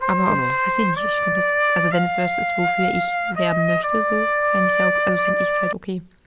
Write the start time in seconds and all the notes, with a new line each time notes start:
0.00 C5
0.96 D5
1.91 F5
3.35 D#5
3.83 D5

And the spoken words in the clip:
Aber genau. Auch, weiß ich nicht, ich finde das jetzt, also wenn es was ist, wofür ich werben möchte, so fände ich es ja, also fände ich es halt okay.